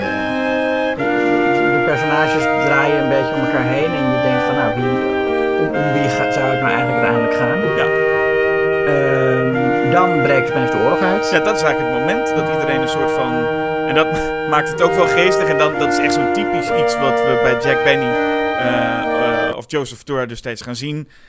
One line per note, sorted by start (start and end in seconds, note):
0.00 0.97 C4
0.00 0.97 D#4
0.00 0.96 C5
0.00 0.95 G#5
0.97 1.90 D4
0.97 1.92 F4
0.97 3.79 A#4
0.97 1.91 F5
1.90 3.31 D#4
1.90 3.81 D#4
1.90 2.39 G5
2.39 2.86 F5
2.86 5.72 G5
3.31 3.79 D4
3.79 4.29 C4
3.79 4.77 D4
3.79 4.74 D5
4.29 4.76 B3
4.78 5.25 C4
4.78 6.65 D#4
4.78 5.69 G4
5.25 5.73 A#3
5.69 6.67 G#3
5.69 6.65 C5
5.69 7.14 F5
6.65 7.63 A#3
6.65 7.61 D4
6.65 16.65 A#4
7.14 9.52 D#5
7.65 9.52 D#3
7.65 9.55 G4
9.52 10.46 D4
9.52 10.50 F4
9.52 10.49 F5
10.46 12.36 D#4
10.46 14.77 D#4
10.46 14.78 G5
12.36 14.74 D#3
14.77 15.72 D#4
14.77 15.72 G4
14.77 15.25 F5
15.25 15.72 D#5
15.72 16.67 D4
15.72 16.66 F4
15.72 17.62 F5
16.66 17.62 A#3
16.66 18.57 A#4
16.66 17.63 D5
17.62 18.09 D#4
17.62 19.06 D#5
17.62 19.53 G5
18.09 18.55 D4
18.55 19.02 C4
18.55 19.52 D#4
19.02 19.49 A#3
19.02 19.53 D5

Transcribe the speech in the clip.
eh, de, de personages draaien een beetje om elkaar heen en je denkt van nou, wie, om, om wie ga- zou het nou eigenlijk uiteindelijk gaan? Ja. Ehm, dan breekt opeens de oorlog uit. Ja, dat is eigenlijk het moment dat iedereen een soort van... En dat maakt het ook wel geestig. En dan, dat is echt zo'n typisch iets wat we bij Jack Benny eh, eh, of Joseph Tura dus steeds gaan zien.